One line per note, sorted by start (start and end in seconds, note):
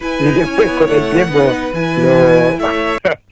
0.00 0.21 E4
0.00 1.29 E4
0.00 0.43 B4
0.00 0.86 G#5
0.21 0.42 D#4
0.44 0.66 C#4
0.44 1.29 C#5
0.66 0.87 B3
0.86 1.28 A3
0.86 1.73 F#5
1.28 1.71 B3
1.28 1.72 D#4
1.28 2.59 B4
1.73 2.58 E3
1.73 2.98 E4
1.73 2.59 G#5
2.58 2.98 A3
2.58 2.98 C#5
2.58 2.98 E5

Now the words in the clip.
y después con el tiempo lo,